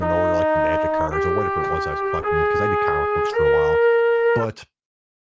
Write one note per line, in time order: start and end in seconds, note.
0.01 1.11 D#4
1.11 2.22 G4
2.23 3.33 G#4
3.33 4.44 A#4